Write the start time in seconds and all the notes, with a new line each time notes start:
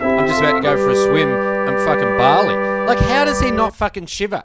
0.00 C4 E4 G4 E5
0.29 F4 A4
0.61 G3 G4 B4 D5